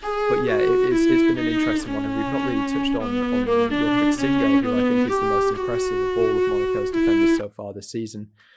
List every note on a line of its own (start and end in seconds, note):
0.03 0.47 G#4
0.47 0.91 F#4
0.91 1.36 E4
1.36 1.82 D#4
1.87 3.00 C#4
3.00 3.46 B3
3.46 3.69 A#3
3.70 4.16 D4
4.18 4.63 C#4
4.63 5.08 B3
5.08 5.54 G4
5.56 6.93 F#4
6.93 7.39 E4